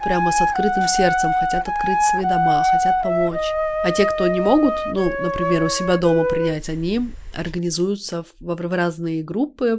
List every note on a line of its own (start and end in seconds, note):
0.00 0.53 G#5
0.53 1.63 F#5
1.65 2.20 G#5
2.21 3.02 F#5
3.02 3.30 E5
3.31 4.95 D#5
4.95 6.02 C#5
6.02 6.57 B4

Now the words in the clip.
прямо с открытым сердцем хотят открыть свои дома, хотят помочь. А те, кто не могут, ну, например, у себя дома принять, они организуются в, в разные группы.